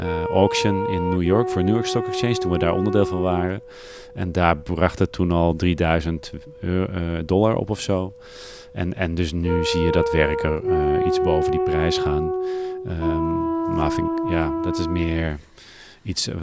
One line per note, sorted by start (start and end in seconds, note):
0.00 1.18 A#4
1.20 3.51 F#4
3.51 9.39 B4
9.43 10.59 A#4
10.59 12.94 F#4
12.94 15.29 E4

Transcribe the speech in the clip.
auction in New York voor New York Stock Exchange, toen we daar onderdeel van waren. En daar bracht het toen al 3000 dollar op of zo. En, en dus nu zie je dat werker iets boven die prijs gaan. Um, maar vind ik, ja, dat is meer iets.